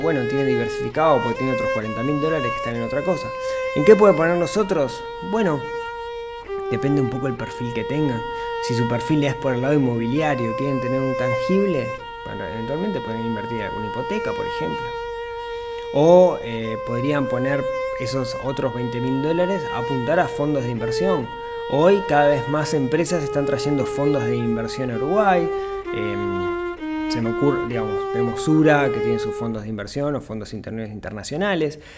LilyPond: \new Staff \with { instrumentName = "violin" } { \time 4/4 \tempo 4 = 65 gis'4 ais'8 c''8 cis''4 c''4~ | c''4 ais'2 g'4 | ais'2. c''4~ | c''4 ais'2.~ |
ais'2 c''2 | ais'2~ ais'8 a'8 ais'4~ | ais'4 gis'2 g'4 | f'4 dis'8 f'8 g'4 gis'4 | }